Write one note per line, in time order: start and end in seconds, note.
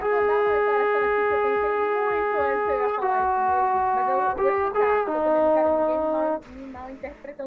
0.00 3.01 G#4
3.01 4.36 F#4
4.38 4.71 G4
4.74 5.07 G#4
5.07 6.41 D#4